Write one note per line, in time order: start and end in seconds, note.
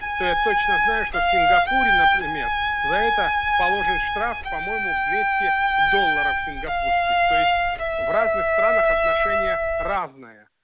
0.00 1.11 G#5
1.13 1.66 F5
1.66 2.20 G5
2.20 4.42 G#5
4.44 6.66 G5
6.66 7.77 F5
7.78 9.96 E5